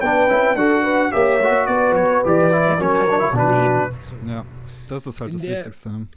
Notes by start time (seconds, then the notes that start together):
0.00 B3 D4 B4 G5
0.27 C#4 E4
0.55 D4 F#4 A4 F#5
0.82 B4
1.11 A#3 G4 C#5 E5
1.43 F#4
1.66 B3 B4 D5
1.95 C#5
2.24 E3 G4 D5
2.51 E4
2.77 F#3 C#4 A#4 C#5
3.10 D4
3.19 E4
3.31 B2 D4 F#4
3.38 B4